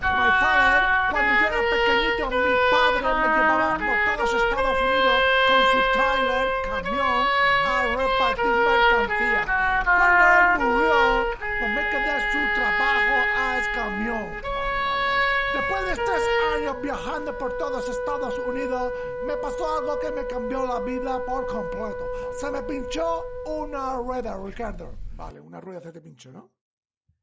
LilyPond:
\new Staff \with { instrumentName = "oboe" } { \time 4/4 \tempo 4 = 79 fis'4. gis'8 ais'4 b'4 | dis'4 gis'8 ais'8 c''2~ | c''4 cis''4. c''8 ais'4 | gis'8 fis'8 f'4 ais'4 gis'4~ |
gis'2. cis''4~ | cis''4 ais'4 b'2~ | b'1~ | b'1 | }